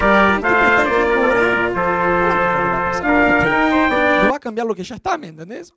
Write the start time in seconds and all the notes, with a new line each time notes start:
0.00 G3 G4 A#4 D5
0.40 A3 F4 C5 F5
0.85 A#3 D5
1.09 A#4
1.22 A4
1.29 A#2 A#4
1.74 F3 A4 C5
3.02 D4 A#4 F5
3.45 D#4 G5
3.71 C5
3.88 B3 D4 D5